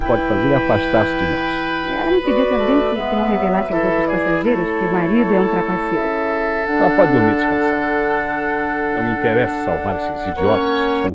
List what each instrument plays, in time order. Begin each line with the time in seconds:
0.00 bassoon E3, clarinet E4, oboe B4, flute G5
2.21 bassoon B3, clarinet F#4, flute D5
2.58 bassoon A3
2.93 bassoon G#3, clarinet B3, flute E5
3.32 bassoon F#3
3.68 bassoon E3, clarinet E4, oboe A4
4.06 oboe G#4, flute D5
4.45 bassoon A3, oboe A4, flute C#5
5.94 bassoon C#3, flute E5
6.65 bassoon D3, clarinet D4, flute F#5
9.63 bassoon D4
10.35 bassoon A#3, oboe C#5
10.41 clarinet C#4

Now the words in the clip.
pode fazer é afastar-se de nós. Ela me pediu também que, que não revelasse aos outros passageiros que o marido é um trapaceiro. Ela pode dormir descansada. Não me interessa salvar esses idiotas que estão